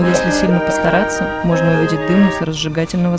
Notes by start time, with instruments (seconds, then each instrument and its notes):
0.00 bassoon C4, trombone D#4, clarinet C5 G#5
0.26 bassoon D4
0.47 bassoon D#4, clarinet A#4 G5
1.49 bassoon C4, clarinet C5 G#5
1.71 bassoon A#3, trombone G#4
1.84 bassoon G#3
1.93 bassoon D#4, clarinet C#5 A#5
2.21 trombone G4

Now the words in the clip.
если сильно постараться, можно увидеть дым мусоросжигательного